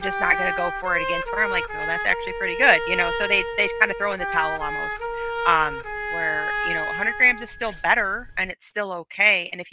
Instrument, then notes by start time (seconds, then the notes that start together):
oboe
0.00 G4
0.84 C5
1.25 A#4
1.68 G#4
2.08 A#4
4.18 G4
4.59 G#4
4.99 A#4
5.84 G#4